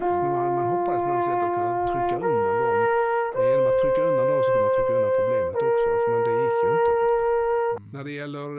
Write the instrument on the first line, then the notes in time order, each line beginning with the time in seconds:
horn
0.00 F4
2.21 A#4
3.34 C5
5.54 A#4